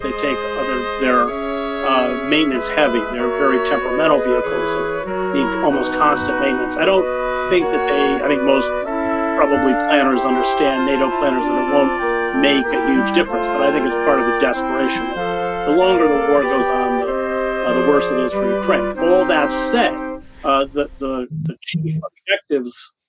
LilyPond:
<<
  \new Staff \with { instrumentName = "flute" } { \time 4/4 \tempo 4 = 95 dis''2 e''2~ | e''2 dis''4 cis''4~ | cis''4 b'2 dis''4 | fis''4 d''4 e''4 f''4 |
g''4 a''2 g''4~ | g''4 f''8 g''2~ g''8 | f''2 g''4 dis''4 | d''2 c''2 | }
  \new Staff \with { instrumentName = "oboe" } { \time 4/4 c''2 cis''2 | b'4 cis''4. b'4. | ais'4 fis'2 b'4 | cis''4 b'4 a'2 |
c''2 d''2 | g'4 c''4 d''4 c''4~ | c''4 d''2 c''4~ | c''4 b'4 g'2 | }
  \new Staff \with { instrumentName = "clarinet" } { \time 4/4 gis'1~ | gis'4 fis'4. gis'16 a'16 gis'4 | fis'8 e'8 dis'2 fis'4~ | fis'2 e'4 d'4 |
g'4 f'2. | e'4 f'2 e'4 | a'4 ais'8 a'8 g'2 | gis'4 g'8 f'8 dis'2 | }
  \new Staff \with { instrumentName = "bassoon" } { \time 4/4 gis2 cis'2 | gis4 ais4 b4 e4 | fis4 b,2 b4 | ais4 b4 cis'4 d'4 |
e'4 f'8 e'8 d'8 c'8 ais8 a8 | ais8 g8 a4 ais4 c'4 | f4 ais4 b4 c'4 | f4 g4 c'2 | }
>>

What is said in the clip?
They take uh, their their uh, maintenance heavy. They're very temperamental vehicles and need almost constant maintenance. I don't think that they, I think most probably planners understand, NATO planners, that it won't make a huge difference. But I think it's part of the desperation that the longer the war goes on, the uh, the worse it is for Ukraine. All that said, uh, the, the the chief objectives